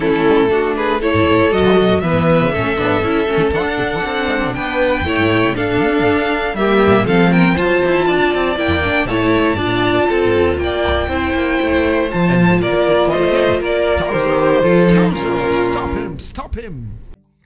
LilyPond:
<<
  \new Staff \with { instrumentName = "violin" } { \time 4/4 \tempo 4 = 119 a'4. b'8 cis''4 dis''4 | e''2. fis''4~ | fis''4 g''2 f''4~ | f''4 e''4 f''8 g''8 a''4~ |
a''4 g''4 a''2~ | a''4 g''2. | a''4 d''4 dis''4 d''4 | c''2 ais'2 | }
  \new Staff \with { instrumentName = "violin" } { \time 4/4 e'4 fis'8 gis'8 a'2 | b'4 a'2.~ | a'4 b'4 cis''4 a'4~ | a'4 g'4 a'8 ais'8 c''4 |
d''2 cis''4 d''4 | a'4 d''4 c''2~ | c''4 ais'4 c''4 ais'4~ | ais'4 a'4 f'2 | }
  \new Staff \with { instrumentName = "viola" } { \time 4/4 cis'4 d'4 e'4 fis'4 | b4 cis'8 d'8 e'8 cis'8 d'4~ | d'2 e'4 d'4~ | d'4 ais4 c'4 f'4~ |
f'4 e'8 d'8 e'4 f'4~ | f'2 e'2 | f'1 | g'4 f'8 dis'8 cis'2 | }
  \new Staff \with { instrumentName = "cello" } { \time 4/4 a2. fis4 | e4 a8 b8 cis'8 a8 d'4 | c'4 b4 a4 d'4~ | d'4 g4 f4 f'8 e'8 |
d'8 c'8 ais4 a4 d'4 | c'4 ais4 c'8 ais8 a4 | f4 ais4 a4 ais4 | dis4 f4 ais,2 | }
>>